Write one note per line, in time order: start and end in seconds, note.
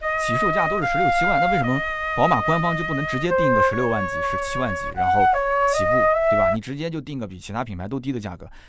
0.01 0.81 D#5
0.81 1.63 F5
1.63 3.27 D#5
3.29 3.70 C5
3.70 4.93 C#5
4.94 5.33 F#5
5.33 5.73 C#5
5.73 6.14 D#5
6.14 6.55 E5